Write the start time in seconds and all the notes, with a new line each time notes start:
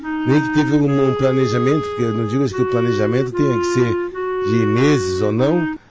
0.00 D#4
0.84 G#4
2.50 F#4
3.30 F4
4.11 F#4
5.34 D#4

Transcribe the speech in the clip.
Nem que teve um, um planejamento, porque eu não digo que o planejamento tenha que ser de meses ou não,